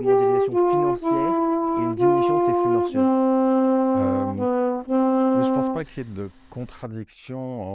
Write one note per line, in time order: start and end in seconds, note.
0.00 0.48 G4
0.48 0.97 F4
0.98 1.94 E4
1.94 2.89 F4
2.89 4.34 C4
4.35 4.83 B3
4.85 5.82 C4